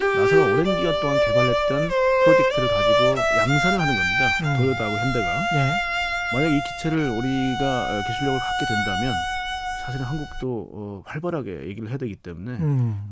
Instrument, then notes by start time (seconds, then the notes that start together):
violin
0.00 G4
0.64 D5
1.89 C5
2.50 D5
3.16 E5
3.47 F5
3.78 G5
4.44 F5
6.98 F#5